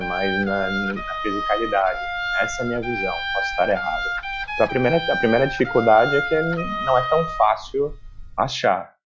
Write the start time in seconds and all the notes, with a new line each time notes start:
0.00 G5
0.46 F5
0.95 D#5
1.85 F5
2.82 G5
3.75 F5
4.22 G5
4.47 G#5
4.68 G5
5.63 F5
6.56 D#5